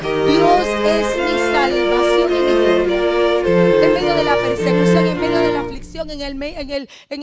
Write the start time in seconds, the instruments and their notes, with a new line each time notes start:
0.00 cello D#3, viola G4, violin A#4 D#5
0.55 cello G#3, viola G#4, violin C5
1.12 cello A3, viola F4, violin F5
1.70 cello A#3, violin A#4 D5
2.28 cello A3, violin C5 D#5
2.85 cello A#3, violin A#4 D5
3.43 cello F3, violin A4 C5
3.69 cello D#3
3.99 cello D3, violin A#4 D5
4.29 cello A#2
4.56 cello F3, viola D#4, violin A4 C5
4.72 viola D4
4.86 viola D#4
5.13 cello A#2, viola D4, violin F4 A#4